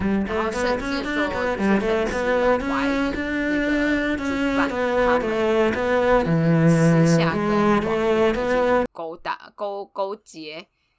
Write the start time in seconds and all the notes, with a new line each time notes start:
0.00 G3
0.27 A3
0.53 B3
0.80 C#4
1.04 D4
1.33 B3
1.58 G3
1.80 A3
2.11 B3
2.60 C#4
3.14 D4
4.18 C#4
4.70 B3
5.21 A3
5.74 B3
6.25 E3
7.32 G#3
7.82 A3
8.34 B3